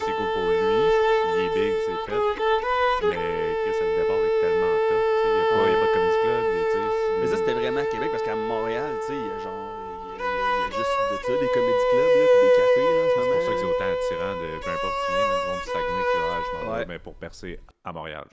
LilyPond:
\new Staff \with { instrumentName = "violin" } { \time 4/4 \tempo 4 = 115 a'1 | gis'8 a'8 b'8. gis'16 a'2~ | a'1~ | a'1~ |
a'2.~ a'8 b'8~ | b'8 cis''4 b'2~ b'8~ | b'1 | cis''2 b'2 | }